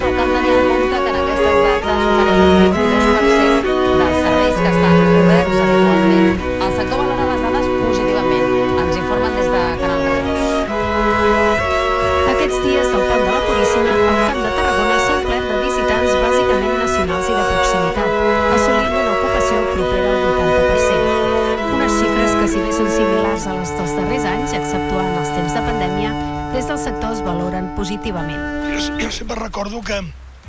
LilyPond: <<
  \new Staff \with { instrumentName = "violin" } { \time 4/4 \tempo 4 = 66 b'4 cis''4 dis''4 e''4 | dis''4 cis''2 b'4~ | b'2~ b'8. cis''8 dis''8 e''16~ | e''4.~ e''16 dis''4. e''8 fis''16~ |
fis''8. dis''4. e''8 fis''4 e''16~ | e''4.~ e''16 dis''2 e''16~ | e''8. cis''4 fis''2~ fis''16~ | fis''1 | }
  \new Staff \with { instrumentName = "violin" } { \time 4/4 fis'4. gis'8 ais'4 gis'4 | fis'8 b'4. ais'4 fis'4~ | fis'2.~ fis'8. b'16~ | b'8. cis''4 b'2 cis''16~ |
cis''8. b'2 cis''4 b'16~ | b'8. cis''4 b'2~ b'16~ | b'8. a'2.~ a'16~ | a'1 | }
  \new Staff \with { instrumentName = "viola" } { \time 4/4 dis'4 cis'4 fis'4 b8 cis'8 | dis'4 gis'4 fis'8 e'8 dis'4~ | dis'2~ dis'8. cis'4 gis'16~ | gis'8. fis'2 gis'4 fis'16~ |
fis'2.~ fis'8. gis'16~ | gis'8. fis'2. e'16~ | e'4.~ e'16 d'2~ d'16~ | d'1 | }
  \new Staff \with { instrumentName = "cello" } { \time 4/4 b4 ais4 gis8 fis8 gis8 ais8 | b4 f4 fis4 b,4~ | b,4.~ b,16 b4 ais4 gis16~ | gis8. ais4 b4 ais8 gis8 ais16~ |
ais8. b2 ais4 gis16~ | gis8. ais4 b4 a4 gis16~ | gis8. a4 d2~ d16~ | d2. d'4 | }
>>